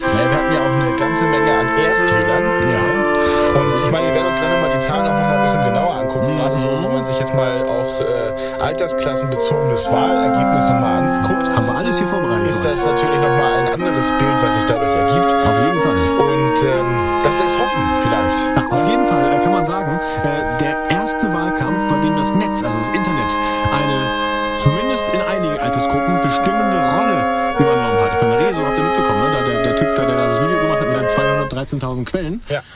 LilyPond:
<<
  \new Staff \with { instrumentName = "flute" } { \time 4/4 \tempo 4 = 61 c''2. d''4 | e''4 f''4 e''2~ | e''2 f''4 gis''4~ | gis''4 fis''4 gis''4 f''4 |
ais''4 gis''2 f''4 | g''2 ais''4 gis''4~ | gis''4 dis''4 f''2 | fis''4 gis''4 e''4 dis''4 | }
  \new Staff \with { instrumentName = "oboe" } { \time 4/4 g'4 a'2~ a'8 b'8 | c''4 b'4 c''2~ | c''1~ | c''4 cis''4 dis''4 cis''4~ |
cis''4 c''2 ais'4~ | ais'2. c''4~ | c''2 cis''2~ | cis''4 dis''4. cis''4 c''8 | }
  \new Staff \with { instrumentName = "clarinet" } { \time 4/4 e'2 f'2 | g'1~ | g'2 c'2 | f'2 dis'4 gis'4 |
cis'8 dis'8 f'4 dis'4 f'4 | dis'1~ | dis'4 gis'2. | ais'4 gis'2. | }
  \new Staff \with { instrumentName = "bassoon" } { \time 4/4 c'4 a4 f4 d4 | c4 g4 c2~ | c4 c'8 ais8 a8 g8 f8 e8 | f4 ais4 c'4 cis'4 |
ais4 gis4 c'4 d'4 | dis'2 g4 gis4~ | gis2 cis'4 c'4 | ais4 c'4 cis'4 gis4 | }
>>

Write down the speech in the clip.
Naja, wir hatten ja auch eine ganze Menge an Erstwählern. Ja. Ne? Und ich meine, wir werden uns gleich nochmal die Zahlen auch nochmal ein bisschen genauer angucken. Gerade so, Mhm. wenn man sich jetzt mal auch äh, altersklassenbezogenes Wahlergebnis nochmal anguckt, Haben wir alles hier vorbereitet ist das natürlich nochmal ein anderes Bild, was sich dadurch ergibt. Auf jeden Fall. Und ähm, das lässt hoffen, vielleicht. Ja, auf jeden Fall äh, kann man sagen, äh, der erste Wahlkampf, bei dem das Netz, also das Internet, eine zumindest in einigen Altersgruppen bestimmende Rolle übernommen hat. Ich meine, Rezo habt ihr mitbekommen, ne? Da der, der Typ, da, der das Video gemacht hat mit den 213.000 Quellen. Ja.